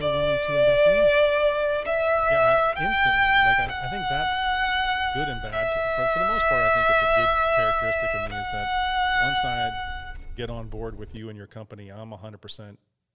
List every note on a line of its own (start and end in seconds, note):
0.00 1.85 D5
1.86 2.75 E5
2.75 3.68 G5
3.69 5.52 F#5
5.52 8.29 E5
8.30 10.15 F#5